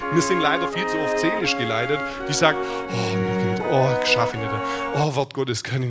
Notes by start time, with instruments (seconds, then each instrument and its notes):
0.00 cello C#4, trombone F4, violin G#4, trumpet C#5
0.71 cello C4, trombone D#4, trumpet D#5
1.41 trombone C#4, cello C#4, trumpet F5
2.17 cello A#3, violin F#4, trumpet F#5
2.88 cello F#3, violin A#4
3.60 cello B3, trombone D#4, violin B4
4.34 cello A#3, trombone C#4, violin C#5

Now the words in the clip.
Wir sind leider viel zu oft seelisch geleitet. Die sagt, oh, mag ich nicht, oh, schaffe ich nicht, oh, Wort Gottes kann ich